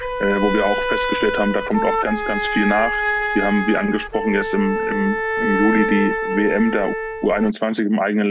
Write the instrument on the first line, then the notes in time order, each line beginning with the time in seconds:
oboe
0.00 B4
1.72 A4
2.05 G#4
4.12 A4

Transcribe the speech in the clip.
äh, wo wir auch festgestellt haben, da kommt auch ganz, ganz viel nach. Wir haben, wie angesprochen, jetzt im, im, im Juli die WM der U21 im eigenen